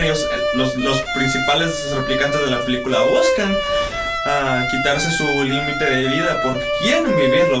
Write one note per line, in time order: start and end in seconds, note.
0.00 0.78 D5
0.78 1.04 D#5
1.05 1.57 F5
1.58 2.88 D5
2.88 3.38 C5
3.38 3.90 D5
3.90 4.42 E5
4.44 4.93 F5
4.93 5.45 G5
5.48 6.00 F5
6.03 6.54 E5
6.54 7.05 D5
7.05 7.57 C5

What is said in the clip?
Ellos, los, los principales replicantes de la película buscan a quitarse su límite de vida porque quieren vivirlo.